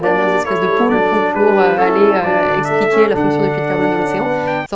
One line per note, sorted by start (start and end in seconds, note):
0.00 0.44 A#3
0.00 0.45 D4
0.00 0.22 F4
0.00 0.44 D5
0.22 0.45 G4
0.44 0.66 A3
0.44 0.89 E4
0.44 1.34 A4
0.44 0.88 C#5
0.66 0.88 G3
0.88 1.34 F#3
0.88 1.76 D4
0.88 1.33 D5
1.34 1.76 G3
1.34 1.79 G4
1.34 1.77 B4
1.76 1.98 A3
1.76 2.20 C#4
1.76 2.21 E4
1.76 2.22 A4
2.00 2.22 G3
2.21 2.46 F#3
2.21 2.90 D4
2.21 2.66 F#4
2.21 2.64 D5
2.46 2.68 D3
2.64 3.12 A3
2.64 4.22 A4
2.64 3.09 E5
2.90 3.12 C#4
3.13 3.78 D3
3.13 4.66 D4
3.13 4.46 F#5
3.78 4.00 D4
4.00 4.22 C#4
4.22 4.66 B3
4.22 4.66 B4
4.46 4.66 G5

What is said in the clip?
dernières espèces de poulpes ou pour aller expliquer la fonction des puits de carbone de l'océan. C'est